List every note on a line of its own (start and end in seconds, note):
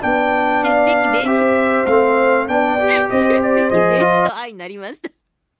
0.00 1.23 B3
0.00 1.22 D4
0.00 1.26 D5
0.00 0.63 G5
0.64 1.25 F5
1.23 1.84 C4
1.23 1.87 G4
1.23 2.49 C5
1.23 1.86 E5
1.86 2.48 A3
1.86 2.48 C4
1.86 2.47 F5
2.48 3.09 B3
2.48 2.78 D4
2.48 3.10 D5
2.48 3.09 G5
2.79 3.71 G4
3.09 3.70 C4
3.09 4.29 C5
3.09 3.40 D#5
3.42 3.70 D5
3.70 4.29 F3
3.70 4.00 G#4
3.70 4.29 D#5
4.00 4.29 F4